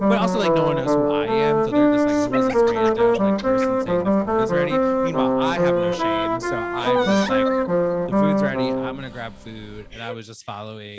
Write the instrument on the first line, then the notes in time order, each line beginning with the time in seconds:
bassoon
0.00 G3
0.19 F#3
0.41 E3
0.83 D3
1.25 A3
1.71 D4
2.30 C4
2.52 A#3
2.74 A3
2.97 A#3
3.17 G3
3.42 C4
3.86 F3
4.04 G3
4.25 A3
4.48 F3
4.69 C4
5.12 C3
5.54 F3
5.97 E4
6.41 F4
6.83 B3
7.05 G3
7.27 C4
7.66 F3
8.10 G3
8.51 C3